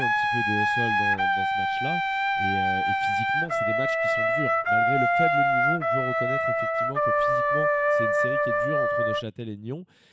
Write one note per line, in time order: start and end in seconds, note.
0.00 1.15 G#5
1.17 3.48 G5
3.49 4.64 E5
4.65 5.80 F5
5.81 6.94 E5
6.94 9.24 D5